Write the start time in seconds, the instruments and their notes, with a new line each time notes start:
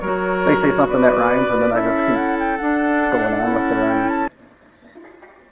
0.00 bassoon F#3, clarinet F#4, oboe A#4, flute C#5
0.86 bassoon B3, oboe B4, flute D5
1.71 bassoon C#4, clarinet E4, oboe A4, flute E5
2.15 flute F#5
2.39 flute G5
2.57 clarinet D4, bassoon D4, flute F#5
3.42 bassoon C#4, clarinet E4
3.87 flute G5
4.09 flute A5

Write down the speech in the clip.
they say something that rhymes, and then I just keep going on with the rhyming.